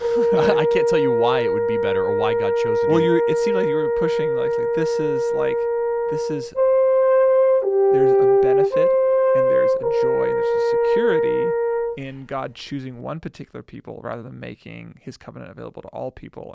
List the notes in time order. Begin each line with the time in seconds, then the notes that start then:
0.00 A#4
6.55 C5
7.62 G4
8.70 C5
9.81 A#4